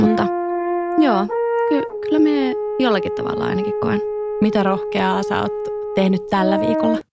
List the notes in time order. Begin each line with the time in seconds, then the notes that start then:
0.01 F4
1.28 A#4
1.90 G#4
6.36 D#4